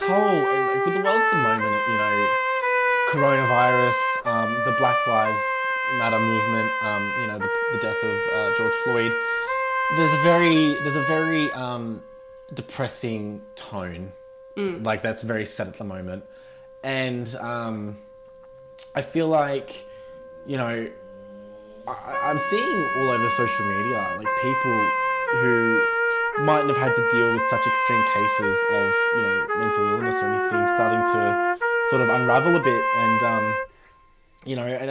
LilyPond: \new Staff \with { instrumentName = "trumpet" } { \time 4/4 \tempo 4 = 57 g'4 a'8 c''4 b'8 c''4 | d''4 c''2 ais'4~ | ais'4 c''4 cis''4 c''4~ | c''1~ |
c''1~ | c''4 cis''2 c''4 | ais'4 gis'8 ais'8 c''4 ais'4 | gis'8 fis'8 f'4 ais'4 c''4 | }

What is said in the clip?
whole and like with the world at the moment, you know, coronavirus, um, the Black Lives Matter movement, um, you know, the the death of uh, George Floyd. There's a very there's a very um, depressing tone, like that's very set at the moment, and um, I feel like you know I, I'm seeing all over social media like people who mightn't have had to deal with such extreme cases of you know mental illness or anything starting to sort of unravel a bit and um, you know and